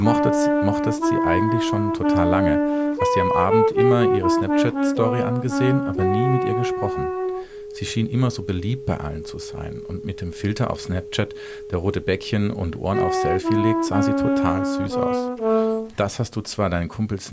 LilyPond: \new Staff \with { instrumentName = "saxophone" } { \time 4/4 \tempo 4 = 121 d'2 e'2 | d'2 b'4 a'8 g'8 | fis'8 e'8 d'8 cis'8 b4 cis'4 | fis'2. gis'4~ |
gis'1~ | gis'1~ | gis'2 fis'4 e'4 | cis'2 b4 a4 | }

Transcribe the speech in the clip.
mochtest, mochtest sie eigentlich schon total lange, hast ihr am Abend immer ihre Snapchat-Story angesehen, aber nie mit ihr gesprochen. Sie schien immer so beliebt bei allen zu sein und mit dem Filter auf Snapchat, der rote Bäckchen und Ohren auf Selfie legt, sah sie total süß aus. Das hast du zwar deinen Kumpels